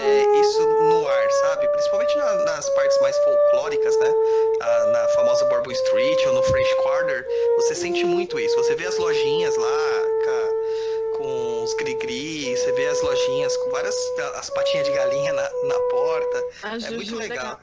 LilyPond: \new Staff \with { instrumentName = "horn" } { \time 4/4 \tempo 4 = 116 gis'4 a'4 cis''4 d''4~ | d''4 cis''4 d''4 a'4~ | a'4 d''2 c''4~ | c''2 ais'4 f'4 |
ais'4 a'2.~ | a'1 | b'1 | cis''2 b'2 | }